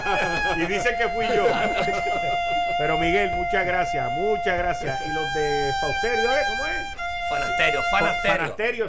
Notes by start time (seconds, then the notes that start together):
0.00 G#5
0.69 F5
4.86 G5
6.98 F5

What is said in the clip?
y dicen que fui yo. Pero Miguel, muchas gracias, muchas gracias. Y los de Fausterio, ¿eh? ¿Cómo es? Fanasterio, Fanasterio. Fanasterio